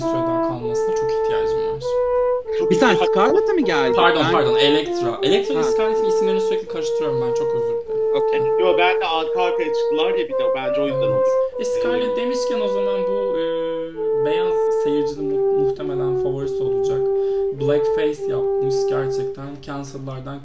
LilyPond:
\new Staff \with { instrumentName = "horn" } { \time 4/4 \tempo 4 = 99 e'4 a'2 b'4 | a'2 ais'4 a'4 | f'8 g'8 a'2 ais'4~ | ais'4 a'2 ais'4~ |
ais'4 c''8 d''8 c''4 b'4~ | b'2. a'4~ | a'4 g'4 fis'4 g'4~ | g'4 a'4 g'2 | }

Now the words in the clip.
süre daha kalmasına çok ihtiyacım var. Çok Bir saniye iyi- Scarlett'e mi geldi? Pardon Ben- pardon Elektra. Elektra ve Ha. Scarlett'in isimlerini sürekli karıştırıyorum ben çok özür dilerim. Okey. Yo ben de arka arkaya çıktılar ya bir de bence o yüzden Evet. oldu. E Scarlett Evet. demişken o zaman bu e, beyaz seyircinin mu- muhtemelen favorisi olacak. Blackface yapmış gerçekten. Cancel'lardan